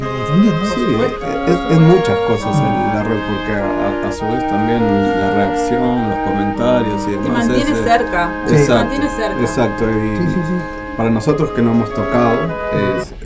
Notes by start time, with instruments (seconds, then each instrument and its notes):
0.00 bassoon G#3, clarinet G#4, oboe C5, flute D#5
1.20 bassoon C#4, oboe C#5, flute F5
1.78 bassoon A#3, clarinet A#4
2.38 bassoon G3, clarinet D#4, flute G5
2.98 bassoon G#3, oboe C5, flute G#5
3.58 bassoon D4, clarinet F4, oboe A#4
4.16 clarinet D#4, bassoon D#4, flute G5
4.75 bassoon A#3, clarinet D4, flute F5
5.94 clarinet D#4, bassoon D#4, flute G5
6.53 bassoon G3, flute A#5
7.11 bassoon G#3, oboe C5, flute G#5
11.27 clarinet G#4, flute D#5
11.89 bassoon C#4, oboe C#5, flute E5
12.47 bassoon G#3, oboe B4, flute D#5
12.78 clarinet F#4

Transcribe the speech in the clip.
de difundir, ¿no? Sí, es, es- es muchas cosas en la red, porque a, a su vez también la reacción, los comentarios y Te demás. mantiene es, eh, cerca. Te Exacto, mantiene cerca. Exacto, y Sí, sí, sí. para nosotros que no hemos tocado, es,